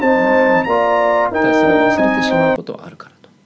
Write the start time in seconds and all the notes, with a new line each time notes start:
0.00 C4 D#4 C5 A5
0.63 A#3 F4 D5 A#5
1.30 D#4 A#4 G5
1.63 D4
1.93 C4 D#5 G#5
2.28 C5 G5